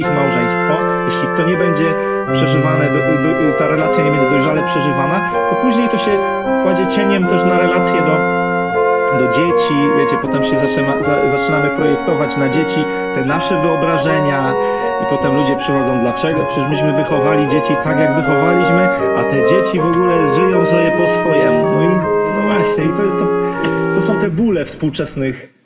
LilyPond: <<
  \new Staff \with { instrumentName = "trumpet" } { \time 4/4 \tempo 4 = 79 f''4 d''2 e''4~ | e''4 f''4 gis''4 g''4~ | g''4. f''2~ f''8~ | f''8 cis''4 dis''4 f''4 fis''8~ |
fis''4. gis''4 ais''4.~ | ais''8 gis''2. fis''8 | f''4 dis''4 cis''4 dis''4~ | dis''8 cis''8 c''4 gis'4 ais'4 | }
  \new Staff \with { instrumentName = "horn" } { \time 4/4 c''2 b'4 c''4~ | c''2. cis''4~ | cis''8 c''8 ais'8 a'2 c''8~ | c''8 ais'4 gis'2 ais'8~ |
ais'4. cis''4. b'8 cis''8~ | cis''2 dis''8 c''8 cis''8 dis''8 | gis'8 cis''8 ais'8 c''8 ais'4. gis'8 | g'4 gis'2 g'4 | }
  \new Staff \with { instrumentName = "trombone" } { \time 4/4 a'2 g'2~ | g'4 c'4 f'2~ | f'8 e'4 c'2 f'8~ | f'4. dis'4 cis'4.~ |
cis'4. f'4 fis'4.~ | fis'4. f'8 dis'8 fis'8 f'8 dis'8 | cis'4. c'8 f'4 dis'4~ | dis'2 cis'2 | }
  \new Staff \with { instrumentName = "tuba" } { \time 4/4 f2 g4 c4 | c'8 ais8 gis8 g8 f4 ais4 | g8 c'4 f2 a8~ | a8 ais4 c'4 cis'4 ais8~ |
ais8 fis4 cis'4 fis8 gis8 ais8 | b8 cis'4 cis8 fis8 gis8 ais8 c'8 | cis'8 ais8 g8 a8 ais8 gis8 g8 f8 | dis4 gis4 f4 e4 | }
>>